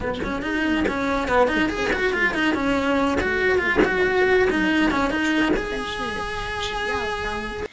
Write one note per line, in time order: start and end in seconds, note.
0.00 0.19 B3
0.23 0.42 C#4
0.42 0.84 D#4
0.88 1.28 C#4
1.28 1.47 B3
1.47 1.69 D#4
1.69 1.90 G#4
1.92 2.13 F#4
2.13 2.33 F4
2.33 2.54 D#4
2.54 3.18 C#4
3.21 3.58 F#4
3.58 3.79 F4
3.84 4.48 F#4
4.50 4.91 D#4
4.91 5.09 C#4
5.09 5.52 D#4
5.56 7.66 G#4